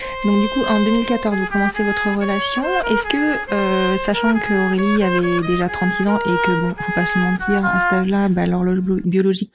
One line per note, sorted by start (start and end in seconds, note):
0.00 1.30 C5
1.30 1.50 G#4
1.50 1.72 G4
1.73 2.17 G#4
2.20 2.61 C#5
2.61 2.82 C5
2.82 3.03 A#4
3.03 3.47 G#4
3.47 4.12 C5
4.13 4.33 A#4
4.33 4.77 G#4
4.77 4.98 C#5
4.99 5.21 C5
5.22 5.42 C#5
5.42 5.63 D#5
5.67 6.06 G#4
6.06 6.72 A#4
6.76 7.39 G#4
7.39 7.61 F#4
7.61 8.05 F4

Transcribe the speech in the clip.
Donc du coup, en 2014, vous commencez votre relation. Est-ce que, euh, sachant que Aurélie avait déjà 36 ans et que bon, faut pas se le mentir, à cet âge-là, bah, l'horloge bio- biologique